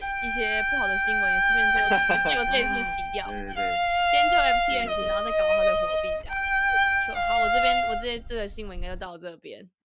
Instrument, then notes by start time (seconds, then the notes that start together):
violin
0.00 G5
3.55 F5
4.87 D#5
6.28 G5
7.14 F5